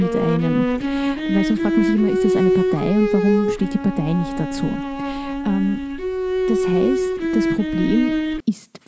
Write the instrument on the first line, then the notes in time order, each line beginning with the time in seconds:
viola
0.00 A#3
0.40 B3
0.80 C#4
1.16 D#4
1.57 E4
1.97 F#4
2.76 G#4
3.59 C#4
5.98 F#4
7.19 E4
7.58 D#4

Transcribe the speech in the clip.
mit einem. Weil sonst fragt man sich immer, ist das eine Partei und warum steht die Partei nicht dazu? Ähm, das heißt, das Problem ist